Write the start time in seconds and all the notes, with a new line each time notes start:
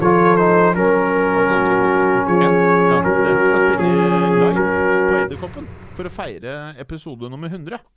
0.00 F3 F4 A4 C#5
0.36 D#4 C5
0.74 F#3 C#4 A#4
1.47 F#4
2.25 F3 G#4 C#5
3.03 F#3 F#4 A#4
3.76 F3 G#4
4.53 F#3 F#4 A#4